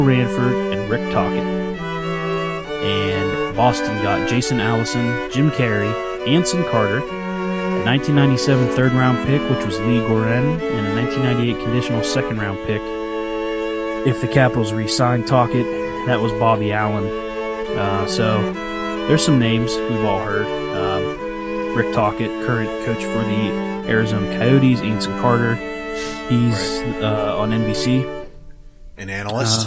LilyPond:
<<
  \new Staff \with { instrumentName = "violin" } { \time 4/4 \tempo 4 = 68 d''2 e''4 fis''4 | g''4 fis''4 e''4 d''4 | cis''4 b'4 e''8 d''8 cis''8 b'8 | e''4 d''4 cis''2~ |
cis''4 b'2 cis''4 | d''4 e''8 d''8 cis''4 d''4 | b'4 cis''2 d''4 | e''2~ e''8. d''4~ d''16 | }
  \new Staff \with { instrumentName = "violin" } { \time 4/4 b'4 a'4 b'16 cis''8. d''8 cis''8 | b'4 a'8 b'8 cis''4 b'4 | ais'4 fis'4 e'2 | a'8 gis'8 fis'8 gis'8 a'2~ |
a'4 b'2 a'4~ | a'4 b'4 a'2 | b'4 a'2. | b'4 a'2. | }
  \new Staff \with { instrumentName = "viola" } { \time 4/4 g'4 d'4 g'4 a'4 | d'8 e'8 fis'2.~ | fis'4 d'8 cis'8 b4 a8 b8 | cis'4 d'4 e'2~ |
e'1 | fis'4 e'2 fis'4 | e'2. d'4~ | d'2 cis'4 fis'4 | }
  \new Staff \with { instrumentName = "cello" } { \time 4/4 g4 fis4 e4 d4 | b8 cis'8 d'4 ais4 b4 | fis4 b8 a8 gis4 a4~ | a4 b4 a2~ |
a4 gis2 a4 | gis8 fis8 gis4 a4 d4 | gis4 a4 g4 fis4 | g4 a2 d4 | }
>>